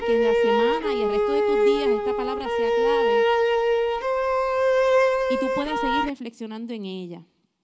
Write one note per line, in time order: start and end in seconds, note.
0.00 0.81 A#4
0.81 2.43 G#4
2.43 4.01 A#4
4.01 5.64 C5
5.66 6.07 A#4